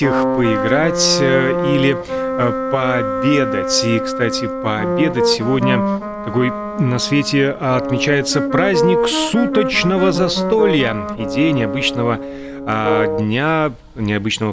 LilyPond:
\new Staff \with { instrumentName = "bassoon" } { \time 4/4 \tempo 4 = 145 c4 c'4 f2~ | f4 c'2.~ | c'2.~ c'8 f8~ | f8 ais8 gis8 g4 gis4.~ |
gis2~ gis8 cis4. | cis'8 c'8 ais4 dis'8 cis'8 c'8 gis8 | cis'8 f8 fis8 dis8 gis4 cis4~ | cis2. dis4 | }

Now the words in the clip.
их поиграть э, или э, пообедать. И, кстати, пообедать сегодня такой на свете отмечается праздник суточного застолья. Идея необычного а дня необычного